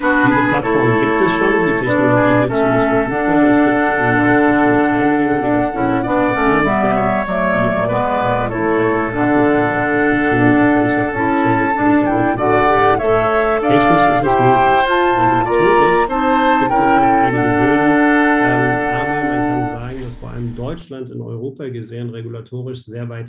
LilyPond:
<<
  \new Staff \with { instrumentName = "flute" } { \time 4/4 \tempo 4 = 97 b'4 cis''2 d''4 | e''4 fis''2.~ | fis''2~ fis''8. e''4 d''16~ | d''4.~ d''16 cis''4 fis''4~ fis''16~ |
fis''2 a''4. g''8 | fis''4 e''4 f''4 g''4 | a''4 ais''4 a''4 g''4 | fis''1 | }
  \new Staff \with { instrumentName = "oboe" } { \time 4/4 fis'8 gis'8 a'2~ a'8 gis'8 | a'1~ | a'4.~ a'16 d''4. cis''8.~ | cis''8. b'4 a'2~ a'16~ |
a'1 | d''4 cis''4 d''4 c''4~ | c''4 d''4 c''4 ais'8 a'8~ | a'1 | }
  \new Staff \with { instrumentName = "clarinet" } { \time 4/4 d'4 e'2 d'4 | cis'4 d'2.~ | d'4~ d'16 e'8 d'8 cis'8 b4 a16~ | a8. b4 e'4 d'4~ d'16~ |
d'2 e'4 d'8 e'8 | fis'8 g'8 a'2 g'4 | f'8 e'8 f'4 dis'4 e'4 | d'1 | }
  \new Staff \with { instrumentName = "bassoon" } { \time 4/4 b4 a2 b4 | a4 d'4.~ d'16 d4~ d16~ | d8. d'8 cis'8 b8 a8 g4 fis16~ | fis8. gis4 a4 d4~ d16~ |
d8. d'4~ d'16 cis'4 d'4 | d4 a4 d'4 e'4 | f'4 ais4 c'4 cis'4 | d'1 | }
>>